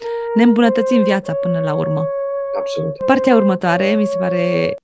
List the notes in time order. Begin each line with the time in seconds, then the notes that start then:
0.00 A#4
0.61 C5
1.23 C#5
2.98 C5
3.63 C#5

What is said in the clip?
ne îmbunătățim viața până la urmă. Absolut. Partea următoare mi se pare